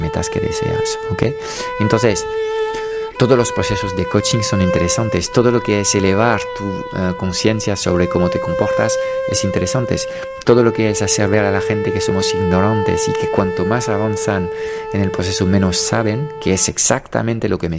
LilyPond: \new Staff \with { instrumentName = "violin" } { \time 4/4 \tempo 4 = 115 a'2. b'4 | a'2 b'2 | c''2 b'2~ | b'2. c''4~ |
c''1 | a'1~ | a'1~ | a'1 | }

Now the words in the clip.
metas que deseas. ¿okay? Entonces, todos los procesos de coaching son interesantes. Todo lo que es elevar tu eh, conciencia sobre cómo te comportas es interesante. Todo lo que es hacer ver a la gente que somos ignorantes y que cuanto más avanzan en el proceso menos saben, que es exactamente lo que me